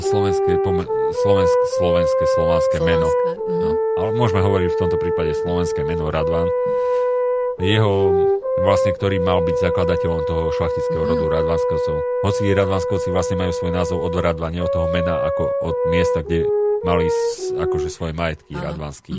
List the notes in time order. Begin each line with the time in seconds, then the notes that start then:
0.01 G4
0.86 A4
1.14 B4
1.69 C5
2.78 B4
3.36 A4
6.16 B4
7.58 A4
7.84 G4
8.41 C5
8.98 B4
14.57 C#5
15.67 B4
16.25 G#4
16.81 A#4
17.38 F#4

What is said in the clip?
slovenské, pome- slovenské, slovenské, slovanské meno. Mm-hmm. No, ale môžeme hovoriť v tomto prípade slovenské meno Radvan. Jeho vlastne, ktorý mal byť zakladateľom toho šlachtického mm. rodu Radvanskovcov. Hoci Radvanskovci vlastne majú svoj názov od Radva, nie od toho mena, ako od miesta, kde mali akože svoje majetky Ale. radvanský.